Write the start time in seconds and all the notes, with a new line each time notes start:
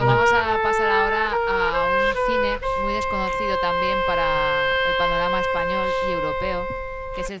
0.00 A#4
0.44 A4
1.31 A#4
1.72 C5
2.14 B4
2.61 C5